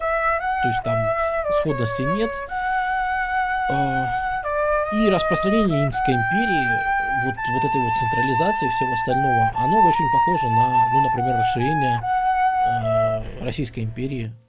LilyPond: \new Staff \with { instrumentName = "flute" } { \time 4/4 \tempo 4 = 145 e''4 fis''4 e''4. d''8 | cis''2 fis''2~ | fis''2~ fis''8. d''4 dis''16~ | dis''4.~ dis''16 e''8 fis''8 g''4~ g''16~ |
g''4.~ g''16 a''2~ a''16~ | a''2 g''4 a''4 | ais''4 a''2 fis''4 | gis''4 fis''2 e''4 | }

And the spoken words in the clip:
то есть там сходности нет. И распространение Инской империи, вот, вот этой вот централизации всего остального, оно очень похоже на, ну, например, расширение э, Российской империи